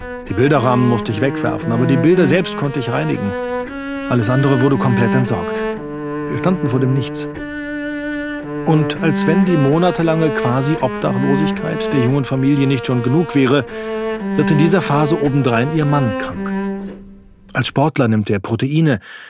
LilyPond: \new Staff \with { instrumentName = "cello" } { \time 4/4 \tempo 4 = 114 b8 ais8 gis4 dis4 e4 | fis8 gis8 ais4 b4 cis'4 | d'4 g4 a4 d4~ | d2 d'2 |
d4 g4 c'8 ais8 a4 | ais8 gis8 g4 a4 ais4~ | ais2 a4 g4 | a4 ais4 c'4 g4 | }